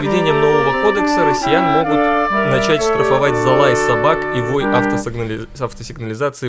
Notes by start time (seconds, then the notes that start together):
0.00 G3 G4 D5 A#5
0.26 A3
0.49 A#3
0.71 C4
0.96 D4 A5
1.16 F#4
1.39 C#4 E4 E5 G5
1.82 D4 A4 D5 F5
2.29 G3 A#4 E5
2.76 A3 A4 C#5
2.96 G4 D5
3.21 D3 F#4 A4
4.58 G3 D4 G4 A#4